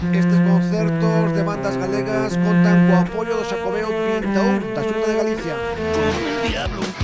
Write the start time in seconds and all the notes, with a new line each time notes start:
0.00 F3
0.76 E3
1.53 C3
2.29 F3
3.07 A#3
3.83 A3
4.24 G3
4.61 A3
5.40 A#3
5.77 A3
6.15 A#3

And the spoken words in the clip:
Estes concertos de bandas galegas contan co apoio do Xacobeo 21 da Xunta de Galicia. Con el diablo,